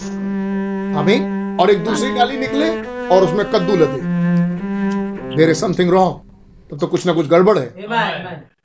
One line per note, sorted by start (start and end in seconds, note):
0.00 1.71 G3
1.72 2.30 G#3
2.30 2.84 A3
2.84 3.41 B3
3.42 3.99 C4
3.99 4.56 F3
4.59 5.17 G3
5.19 5.76 C3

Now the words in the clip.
हमें और एक दूसरी डाली निकले और उसमें कद्दू लदे। देर इज़ समथिंग रॉन्ग तब तो कुछ ना कुछ गड़बड़ है।